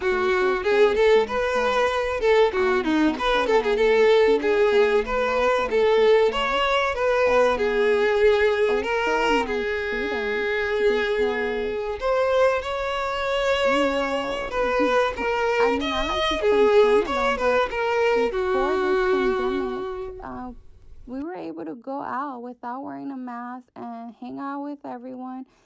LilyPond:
\new Staff \with { instrumentName = "violin" } { \time 4/4 \tempo 4 = 95 fis'4 gis'8 a'8 b'4. a'8 | fis'8 dis'8 b'8 a'16 gis'16 a'4 gis'4 | b'4 a'4 cis''4 b'4 | gis'2 ais'4 gis'4~ |
gis'2. c''4 | cis''2. b'4 | ais'4 dis''4 gis'4 cis''8 b'8 | ais'4 fis'2. | }